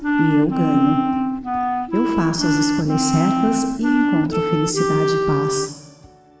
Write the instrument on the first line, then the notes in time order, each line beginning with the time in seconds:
clarinet
0.00 D4
0.47 C4
1.41 B3
1.88 E4
2.37 D4
2.85 C4
3.79 D4
4.29 A4
4.73 G4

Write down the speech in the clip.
e eu ganho. Eu faço as escolhas certas e encontro felicidade e paz.